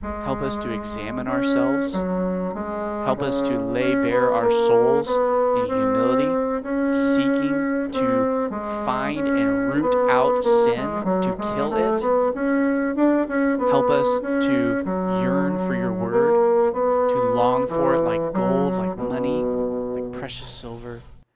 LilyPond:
\new Staff \with { instrumentName = "bassoon" } { \time 4/4 \tempo 4 = 95 gis2 cis'4 fis4 | gis4 cis4 cis'8 b8 ais4 | b4 c'4. cis'4.~ | cis'8 c'4 gis4 cis'4 b8~ |
b8 ais8 gis8 fis8 gis8 a8 b8 cis'8~ | cis'8 d'8 cis'8 b4 cis'4 fis8~ | fis4. ais4 b4. | e4 fis4 b,2 | }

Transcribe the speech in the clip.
help us to examine ourselves. Help us to lay bare our souls in humility, seeking to find and root out sin, to kill it. Help us to yearn for your word, to long for it like gold, like money, like precious silver,